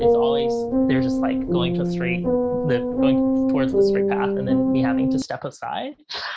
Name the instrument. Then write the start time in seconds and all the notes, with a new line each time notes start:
tuba
0.00 A#3
0.71 C4
1.48 F3
2.24 B3
2.96 C4
3.72 G3
4.47 C4